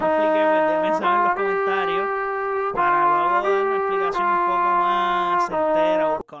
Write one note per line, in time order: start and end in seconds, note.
0.00 1.02 D#4
1.02 1.36 F4
1.36 2.74 G4
2.76 3.43 F4
3.43 4.12 G4
4.13 5.50 F4
5.50 6.19 D#4